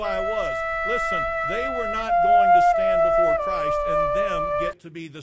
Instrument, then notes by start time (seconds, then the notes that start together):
flute
0.02 E5
2.06 F5
2.73 E5
3.37 D5